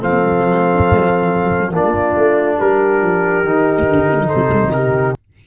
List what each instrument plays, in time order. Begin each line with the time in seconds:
0.00 tuba F3, trombone C4, horn A4, trumpet F5
1.71 tuba A#3, trombone D4, horn F4, trumpet D5
2.16 tuba A3
2.58 tuba G3, horn G4, trumpet A#4
3.01 tuba F3
3.43 tuba D#3, trombone D#4
3.85 tuba D3
4.26 horn A4, trumpet C5
4.34 tuba C3
4.72 horn G4, trumpet A#4